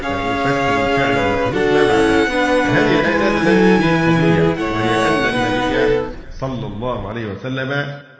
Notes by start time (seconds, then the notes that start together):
0.00 C#4 G#4 C#5 F5
1.16 B4
1.51 D4 F#4 A4 F#5
1.91 C#4 E4
2.26 B3 D4 B4
2.67 A3
3.03 G#3 E4 G#5
3.43 F#3 A4
3.81 E3 B4
4.20 G#4
4.55 A3 C#5 F#5
5.32 B3 D#4 B4
5.72 A4